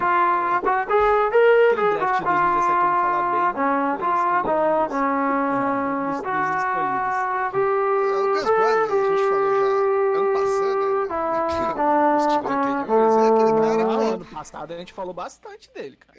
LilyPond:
\new Staff \with { instrumentName = "trombone" } { \time 4/4 \tempo 4 = 135 f'4. fis'8 gis'4 ais'4 | gis'8 fis'8 f'2. | cis'4 f'4 dis'4 cis'4~ | cis'2 fis'2~ |
fis'4 g'2 a'4 | g'1~ | g'4 e'4. d'4. | cis'4 a2. | }